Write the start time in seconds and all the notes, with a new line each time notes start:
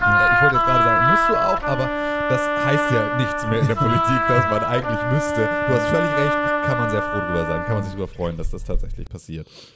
0.00 F4
0.53 E4
1.61 D4
3.74 E4
4.82 D4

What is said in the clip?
Ja. Ich wollte jetzt gerade sagen, musst du auch, aber das heißt ja nichts mehr in der Politik, dass man eigentlich müsste. Du hast völlig recht, kann man sehr froh drüber sein, kann man sich drüber freuen, dass das tatsächlich passiert.